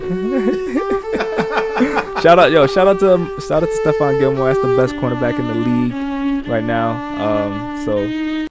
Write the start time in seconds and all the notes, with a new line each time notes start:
0.00 F#4
0.76 G4
1.02 A4
2.04 G4
3.60 A4
4.36 G4
4.85 D4
5.90 C#4
6.45 D4
7.96 D#4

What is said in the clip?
Okay. shout out, yo, shout out to shout out to Stephon Gilmore. That's the best cornerback in the league right now. Um, so,